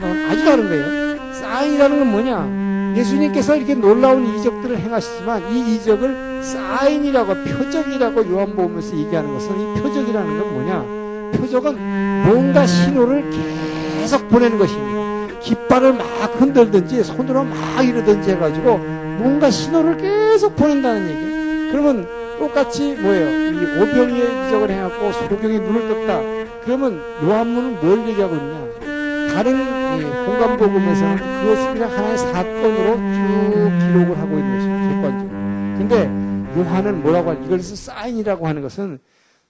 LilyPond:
\new Staff \with { instrumentName = "cello" } { \time 4/4 \tempo 4 = 51 dis'8 d'8 c'4 g4 gis4 | ais4 c'4 cis'4 gis4~ | gis2 g8 f8 dis4 | gis4 ais4 dis2~ |
dis4. dis'4 ais4 dis'8 | d'8 c'8 ais8 a4 ais4.~ | ais8 d'8 c'8 b8 g8 c'8 b8 a8 | g8 f8 g4 g,4 c4 | }